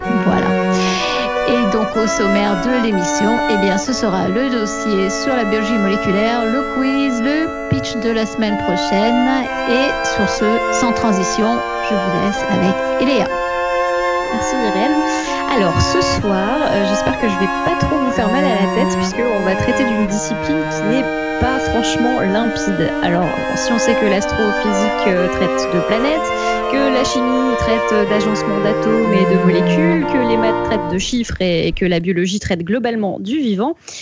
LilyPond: <<
  \new Staff \with { instrumentName = "violin" } { \time 4/4 \tempo 4 = 62 cis''4 d''4 e''8 fis''16 g''16 fis''4 | e''1~ | e''8. f''4 g''4 f''8 g''8.~ | g''4.~ g''16 a''2~ a''16~ |
a''8. gis''2 ais''4 gis''16~ | gis''8. g''2.~ g''16 | gis''4 g''8 f''8 dis''4 f''8 dis''8 | d''4 c''2 ais'4 | }
  \new Staff \with { instrumentName = "violin" } { \time 4/4 ais'4 b'4 a'2~ | a'1~ | a'4.~ a'16 c''2 d''16~ | d''8. c''2. cis''16~ |
cis''8. dis''4 cis''2 c''16~ | c''8. ais'2.~ ais'16 | c''4 d''4 c''2 | ais'2 a'4 f'4 | }
  \new Staff \with { instrumentName = "trombone" } { \time 4/4 fis'2 e'4 d'4 | cis'1~ | cis'8. d'4 e'4 f'4~ f'16~ | f'8. e'4 f'4 fis'4 f'16~ |
f'8. dis'4 f'4 fis'8 f'8 dis'16~ | dis'1~ | dis'4 d'4 g'4 f'4~ | f'4 g'4 f'8 dis'8 d'4 | }
  \new Staff \with { instrumentName = "cello" } { \time 4/4 fis4 b4 cis'4 d'4 | a1~ | a8. d'4 c'8 ais8 a4 ais16~ | ais8. c'4 f'4 dis'4 cis'16~ |
cis'8. c'4 cis'4 fis4 gis16~ | gis8. dis4 dis'4~ dis'16 d'4 | c'4 b4 c'8 ais8 a4 | ais4 dis4 f4 ais,4 | }
>>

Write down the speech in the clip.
Voilà. Et donc au sommaire de l'émission, eh bien, ce sera le dossier sur la biologie moléculaire, le quiz, le pitch de la semaine prochaine. Et sur ce, sans transition, je vous laisse avec Eléa. Merci Irène. Alors ce soir, euh, j'espère que je vais pas trop vous faire mal à la tête puisqu'on va traiter d'une discipline qui n'est pas franchement limpide. Alors, si on sait que l'astrophysique euh, traite de planètes, que la chimie traite d'agencement d'atomes et de molécules, que les maths traitent de chiffres et que la biologie traite globalement du vivant,